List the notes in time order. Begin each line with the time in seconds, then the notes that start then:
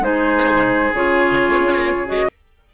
0.00 G#3 D#4 G#4 C5
0.94 C#3 F4 C#5
2.06 F#4 D#5